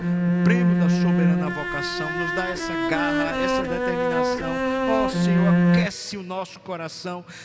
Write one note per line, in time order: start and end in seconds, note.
0.00 1.46 F3
1.47 2.56 F4
2.58 2.92 E4
2.92 3.29 D4
3.29 3.65 C4
3.65 4.38 B3
4.40 5.12 C4
5.12 5.85 F3